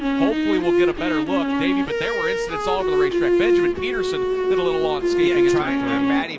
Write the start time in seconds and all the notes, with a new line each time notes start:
0.00 C#4
0.30 D#4
0.61 F4
0.97 D#4
1.26 C#4
1.87 A#4
2.49 G#4
2.79 F#4
3.11 F4
3.76 F#4
5.00 F4
5.64 C#4